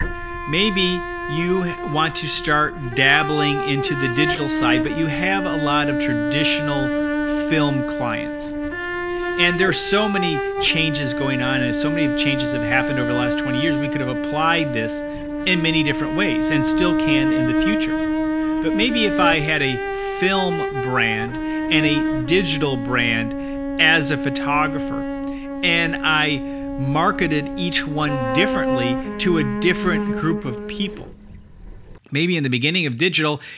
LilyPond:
\new Staff \with { instrumentName = "cello" } { \time 4/4 \tempo 4 = 62 f'2. g'4 | f'8 dis'8 d'2.~ | d'4 f'4 g'4 d'4~ | d'1 |
dis'2.~ dis'8 d'8 | g'2 dis'4 cis'4~ | cis'1~ | cis'4 c'4 gis2 | }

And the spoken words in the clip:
Maybe you want to start dabbling into the digital side, but you have a lot of traditional film clients. And there are so many changes going on, and so many changes have happened over the last 20 years. We could have applied this in many different ways and still can in the future. But maybe if I had a film brand and a digital brand as a photographer, and I marketed each one differently to a different group of people. Maybe in the beginning of digital,